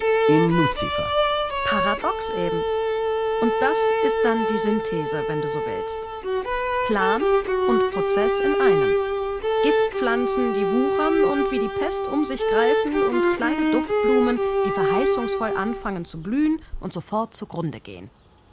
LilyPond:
\new Staff \with { instrumentName = "violin" } { \time 4/4 \tempo 4 = 121 a'4 b'8 d''4. cis''4 | a'1~ | a'1~ | a'8 fis'8 b'4 a'8 g'8 fis'4 |
g'2. a'4 | g'1~ | g'4 a'4 g'8 f'8 dis'4 | gis'4 g'2. | }